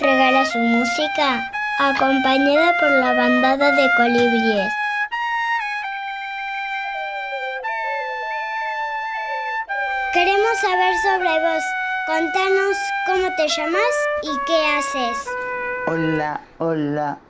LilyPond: \new Staff \with { instrumentName = "trumpet" } { \time 4/4 \tempo 4 = 118 dis''4 f''4 g''4 gis''4 | g''4 f''4 dis''4 f''4 | g''4 gis''4 ais''4 gis''8 g''8~ | g''2. a''4~ |
a''2. g''4~ | g''4 a''4 fis''2~ | fis''4 g''4 fis''8 e''8 d''4 | cis''2 b'2 | }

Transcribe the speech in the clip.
regala su música acompañada por la bandada de colibríes. Queremos saber sobre vos. Contanos cómo te llamas y qué haces. Hola, hola,